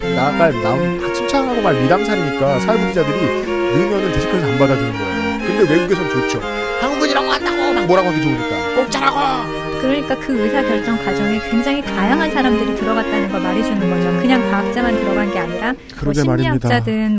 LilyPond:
<<
  \new Staff \with { instrumentName = "violin" } { \time 4/4 \tempo 4 = 122 f''4 c''4 cis''4 dis''4 | f''4 fis''8 f''8 dis''4 cis''4 | dis''4 f''4 g''4 gis''4 | g''4 f''4 dis''4 f''4 |
g''4 f''4 dis''2~ | dis''4 c''4 f''2 | dis''2 cis''4 dis''4 | cis''2 c''4 cis''8 dis''8 | }
  \new Staff \with { instrumentName = "violin" } { \time 4/4 a'8 ais'8 c''4 ais'4 gis'4~ | gis'4 ais'4 c''4 ais'4 | gis'2 ais'4 gis'8 c''8 | ais'4 c''2 ais'4~ |
ais'1~ | ais'4 gis'2. | ais'4 gis'4 fis'8 f'8 dis'4 | gis'4 ais'4 f'2 | }
  \new Staff \with { instrumentName = "viola" } { \time 4/4 c'4 f'2 dis'4 | cis'2 gis'8 fis'8 f'4 | dis'4 cis'2 dis'8 f'8 | g'4 gis'4 g'4 f'4 |
dis'4. d'8 g'2~ | g'4 dis'4 cis'2~ | cis'4 c'4 cis'4 c'4~ | c'4 ais4 c'4 ais4 | }
  \new Staff \with { instrumentName = "cello" } { \time 4/4 f8 g8 a8 f8 ais4 c'4 | cis'4 fis4 gis4 ais4 | c'4 cis'4 ais4 c'8 d'8 | dis'4 gis8 ais8 c'4 d'4 |
dis'4 ais4 dis2~ | dis4 gis4 cis4 cis'4 | g4 gis4 ais4 c'4 | f4 g4 a4 ais4 | }
>>